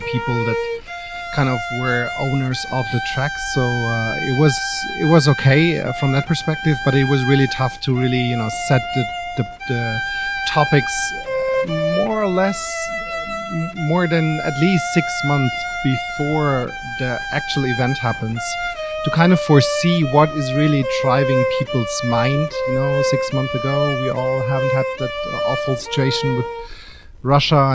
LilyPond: \new Staff \with { instrumentName = "violin" } { \time 4/4 \tempo 4 = 72 ais'4 f''2 g''4~ | g''2. f''8 g''8~ | g''4. f''2 g''8~ | g''4. c''8 d''8 e''4.~ |
e''8 f''2.~ f''8 | g''2 f''8 dis''8 d''4 | dis''4 c''4 d''4 c''4 | d''4 c''4 d''4 ais'4 | }